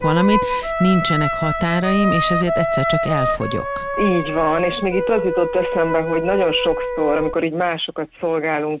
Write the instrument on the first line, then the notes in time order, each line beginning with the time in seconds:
flute
0.00 B4
0.62 E5
1.82 D#5
2.45 E5
3.06 D#5
3.39 C#5
4.90 B4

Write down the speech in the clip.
valamit, nincsenek határaim, és ezért egyszer csak elfogyok. Így van, és még itt az jutott eszembe, hogy nagyon sokszor, amikor így másokat szolgálunk